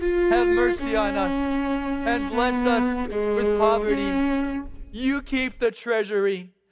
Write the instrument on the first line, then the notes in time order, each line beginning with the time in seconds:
viola
0.00 F4
0.79 C#4
2.31 B3
3.11 G#3
3.87 C#4